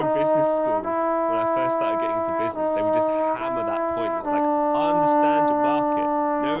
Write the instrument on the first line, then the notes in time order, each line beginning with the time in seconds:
trombone
0.00 D#4
0.83 E4
2.54 D#4
3.39 E4
4.24 D4